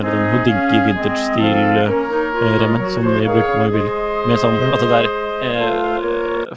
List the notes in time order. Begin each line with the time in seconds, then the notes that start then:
0.00 C4 D#4 G#4 D#5
0.47 C#4 F5
0.94 G#3 C4 D#5
1.38 F3 A4 F5
1.85 A#3 C#4 A#4 C#5
2.09 D#4
2.32 F4
2.56 G#3
2.77 F#3 F#4
3.02 F3 C5
3.22 D#3 G#4 C#5 F5
3.46 C#3
3.70 G#3 C5 D#5
5.54 A3 F4 F5
6.00 A#3 A#4 C#5